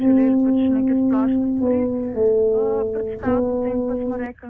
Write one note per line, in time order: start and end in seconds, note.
0.00 1.61 C4
1.61 2.14 B3
2.14 3.21 A3
3.24 4.26 B3